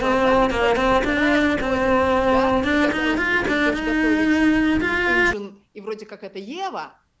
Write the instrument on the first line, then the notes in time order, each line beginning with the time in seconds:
cello
0.00 C4
0.50 A#3
0.75 C4
1.04 D4
1.60 C4
2.63 D4
2.91 D#4
3.17 F4
3.47 D4
3.73 D#4
4.80 F4